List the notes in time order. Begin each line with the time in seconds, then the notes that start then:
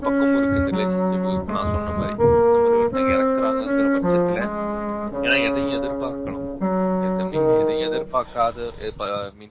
0.00 C#4
0.70 F#3
1.47 G#3
2.17 A#3
2.91 C4
3.64 C#4
4.01 F3
4.38 G#3
5.11 C#3
6.60 F#3
7.31 D#3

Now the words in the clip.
பக்கமும் இருக்கு இந்த ரிலேஷன்ஷிப் இப்ப நான் சொன்ன மாதிரி இந்த மாதிரி ஒருத்தங்க இறக்குறாங்கங்கிற பட்சத்துல ஏன்னா எதையும் எதிர்பார்க்கணும். மீன். எதையும் எதிர்பார்க்காத மீன்